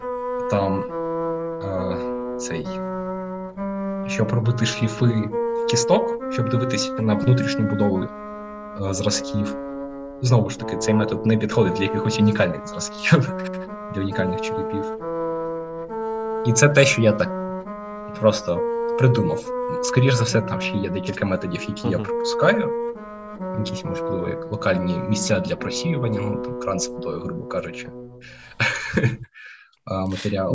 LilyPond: \new Staff \with { instrumentName = "bassoon" } { \time 4/4 \tempo 4 = 68 b4 e4 b,4 fis4 | g4 gis4 ais4 c'4 | cis'4 gis4 cis2 | a,4 a4 gis4 fis8 gis8 |
a4 e4 a4 gis8 fis8 | gis4 ais4 b4 fis4 | gis4 ais4 gis8 fis8 e4 | fis4 b,2. | }